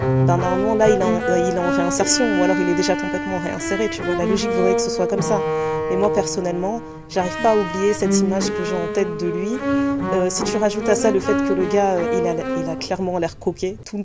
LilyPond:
\new Staff \with { instrumentName = "double bass" } { \time 4/4 \tempo 4 = 150 c4 c'4 b8 a8 b4 | cis'4 d'2.~ | d'4 e'4 f'8 a8 ais4~ | ais4 dis2.~ |
dis2 dis'2 | g4 gis2. | cis'4 fis4 gis4 ais8 c'8 | cis'4 gis4 ais4 c'4 | }